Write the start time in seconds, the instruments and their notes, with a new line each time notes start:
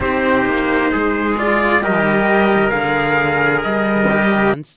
0.00 cello C4 D#4, trumpet G4 C5
0.45 cello A#3
0.91 cello G#3, trumpet G#4
1.38 cello F4, trumpet D5
1.79 cello G3 G4, trumpet A#4 D#5
2.69 cello D3 G#4, trumpet F5
3.63 cello G3, trumpet D#5
4.09 cello G4